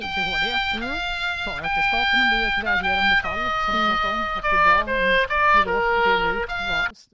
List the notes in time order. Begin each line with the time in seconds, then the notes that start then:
0.00 G5
0.81 F5
1.63 G5
2.65 F5
2.82 G5
3.23 D#5
4.43 D5
4.86 C5
5.29 D5
5.66 A#4
6.48 F5